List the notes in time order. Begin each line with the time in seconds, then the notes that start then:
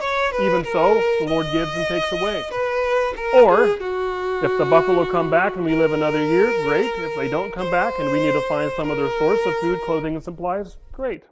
0.00 C#5
0.31 B4
0.63 A#4
1.27 D#5
2.51 B4
3.16 A#4
3.48 G#4
3.80 F#4
5.67 A#4
7.58 C5
8.83 A#4